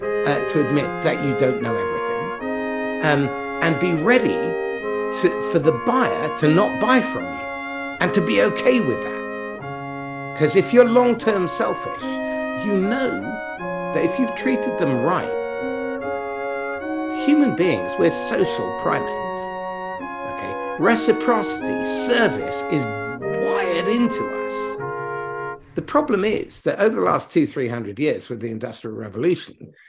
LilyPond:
<<
  \new Staff \with { instrumentName = "trumpet" } { \time 4/4 \tempo 4 = 75 dis''4 f''4 cis''4 dis''4 | f''4 dis''2 cis''4 | dis''4 f''4 dis''2 | f''2 cis''4 dis''4 |
f''8 fis''8 gis''2 fis''4 | f''4 fis''4 gis''4 ais''4~ | ais''4 gis''4 fis''4 gis''8 fis''8 | f''4 dis''8 cis''8 c''4 ais'4 | }
  \new Staff \with { instrumentName = "horn" } { \time 4/4 c''2 ais'4 gis'4~ | gis'4 g'4 gis'4 ais'4 | gis'1~ | gis'1~ |
gis'4 cis''4 c''4 cis''4~ | cis''4. c''8 cis''2~ | cis''4. b'8 ais'4 gis'4~ | gis'4 ais'4 gis'2 | }
  \new Staff \with { instrumentName = "trombone" } { \time 4/4 gis'2 f'4 dis'4 | cis'4 ais4 c'4 f'4 | dis'4 cis'4 c'2 | cis'2 f'4 dis'4 |
cis'8 dis'8 f'4 dis'4 ais'4 | gis'4 fis'4 f'4 fis'4~ | fis'4 f'4 fis'4 dis'4 | cis'4 ais4 c'4 f'4 | }
  \new Staff \with { instrumentName = "tuba" } { \time 4/4 gis8 g8 f8 gis8 ais4 c'4 | cis'2 gis4 ais4 | c'4 cis'4 gis2 | cis2 cis'4 c'4 |
cis'4 f8 fis8 gis4 ais8 c'8 | cis'4 dis'4 cis'8 b8 ais8 gis8 | fis4 cis'4 dis'4 c'4 | cis'4 g4 gis4 cis4 | }
>>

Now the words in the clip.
uh, to admit that you don't know everything um, and be ready to, for the buyer to not buy from you and to be okay with that. Because if you're long term selfish, you know that if you've treated them right, human beings, we're social primates. Okay. Reciprocity, service is wired into us. The problem is that over the last two, 300 years with the Industrial Revolution,